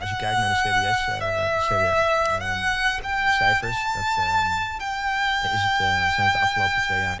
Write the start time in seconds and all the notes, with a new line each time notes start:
0.00 F#5
1.20 E5
2.40 F#5
3.03 G5
3.62 A5
4.79 G5